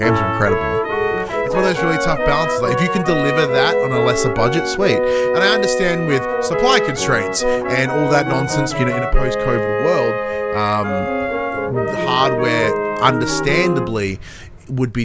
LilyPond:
<<
  \new Staff \with { instrumentName = "trumpet" } { \time 4/4 \tempo 4 = 138 a'4 cis''4 dis''4 e''8 gis''8 | fis''4 dis''4 cis''4 dis''4 | e''2 fis''4 dis''4~ | dis''2. e''4 |
fis''8 e''8 dis''8 e''8 fis''2 | e''4 dis''2.~ | dis''4 f''2 dis''4~ | dis''8 cis''8 c''4 ais'4 gis'4 | }
  \new Staff \with { instrumentName = "horn" } { \time 4/4 e'4 a'2 b'4 | cis''4 b'4. ais'8 b'4~ | b'4 a'8 g'8 fis'2~ | fis'2 b'2 |
ais'4 fis'4 b'4 ais'8 c''8 | cis''4 c''2.~ | c''4 cis''4. c''8 ais'8 gis'8 | ais'4. gis'4 g'8 f'4 | }
  \new Staff \with { instrumentName = "trombone" } { \time 4/4 cis'4 e'4 fis'4 e'8 dis'8 | cis'4 dis'8 e'8 fis'2 | b4 cis'2 b4~ | b2 fis'4 gis'4 |
cis'4 b8 cis'8 dis'4 cis'8 dis'8 | e'8 fis'8 gis'2.~ | gis'2 cis'4 dis'4~ | dis'2~ dis'8 cis'8 c'4 | }
  \new Staff \with { instrumentName = "tuba" } { \time 4/4 a,4 a4 gis8 fis8 gis4 | ais4 b4 fis4 b4 | gis4 a4 ais4 b4~ | b2~ b8 ais8 gis4 |
fis4 b4. dis8 e8 dis8 | cis4 gis2.~ | gis4 cis'8 c'8 ais8 gis8 g8 f8 | g8 dis8 gis4 dis4 f4 | }
>>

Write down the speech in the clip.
games are incredible. It's one of those really tough balances. Like if you can deliver that on a lesser budget, sweet. And I understand with supply constraints and all that nonsense, you know, in a post-COVID world, um, hardware, understandably, would be